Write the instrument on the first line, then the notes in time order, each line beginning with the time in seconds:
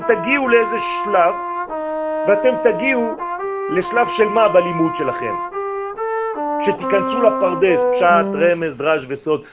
trombone
0.00 E4
0.43 F4
1.68 D#4
3.19 F4
3.38 G4
3.82 F4
5.51 G4
5.97 A4
6.35 D4
6.80 C4
7.64 B3
8.09 G3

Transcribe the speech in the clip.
תגיעו לאיזה שלב, ואתם תגיעו לשלב של מה בלימוד שלכם. כשתיכנסו לפרדס, פשט, רמז, דרש וסוד,